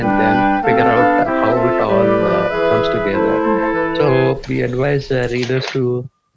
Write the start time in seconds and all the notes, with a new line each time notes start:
0.00 G3 D4 B4 G5
0.61 A3 C4 A4 F5
0.94 B3 D4
1.24 C4 E4 G4 E5
1.53 F4 A4
1.85 G3 G4 B4 D5
2.18 F3
2.49 E3 G#4 E5
3.09 A3 E4 C5
3.41 A4
3.72 E3 B4
4.03 G#4